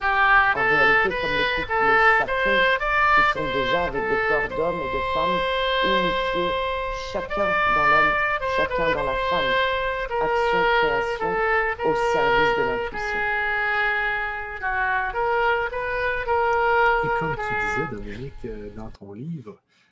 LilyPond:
\new Staff \with { instrumentName = "oboe" } { \time 4/4 \tempo 4 = 107 g'4 a'4 b'4 a'4 | c''4 d''4 c''4 a'4 | c''1~ | c''4 d''2 c''8 b'8 |
c''2 ais'2 | a'4 ais'2 gis'4~ | gis'2 fis'4 ais'4 | b'4 ais'2 gis'4 | }